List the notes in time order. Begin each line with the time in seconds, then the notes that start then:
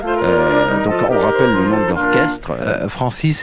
0.00 A3 F4 F5
0.06 C5
0.15 A#4
0.24 A#3 D5
0.48 D4
0.65 G3 D#4 D#5
0.86 F3 F4 A4
1.07 D#3 G4 A#4 D5
1.33 C5
1.51 F3 F4
1.71 A4
1.83 D#4
1.94 A#2 D4 F4 A#4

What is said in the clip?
Euh, donc, on rappelle le nom de l'orchestre. Euh, Francis